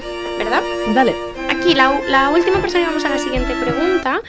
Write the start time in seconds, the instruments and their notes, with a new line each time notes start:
0.00 cello A#3, viola F4, violin D5 A#5
1.33 cello C4, viola E4, violin C5 G5
2.01 viola F4, cello F4, violin A5
2.35 cello E4
2.68 cello D4, violin D5 A#5
3.35 cello C#4, viola E4, violin E5 A5
3.73 violin G5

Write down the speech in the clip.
¿verdad? Dale. Aquí, la, última persona y vamos a la siguiente pregunta.